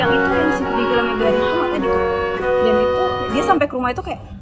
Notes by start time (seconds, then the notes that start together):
0.00 F#3 A#3 C#4 F#4
0.29 B3 G#4
0.60 C#4 F#4 A#4
1.19 G#3 B3 B4
1.52 F4
1.77 F#3 A#3 F#4 C#5
2.39 B3 D#5
3.28 A#3 C#4